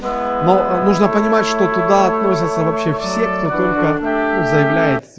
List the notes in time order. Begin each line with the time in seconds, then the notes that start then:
0.00 G#3 B3 E4 B4
1.01 A3 C#5
2.98 F#3 A4 D5
3.48 E3 D4 F#4
3.73 D3
4.00 A3 G4 E5
4.51 C#4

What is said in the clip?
Но э, нужно понимать, что туда относятся вообще все, кто только ну, заявляет,